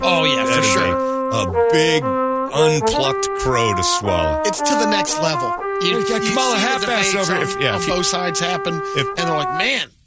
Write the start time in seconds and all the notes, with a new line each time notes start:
0.00 C4
1.53 A#3
2.01 C4
2.54 A#3
2.80 A3
2.92 D4
3.03 G4
3.52 F4
4.06 D#4
4.58 D4
5.09 D#4
5.33 F4
5.60 G4
9.16 F#4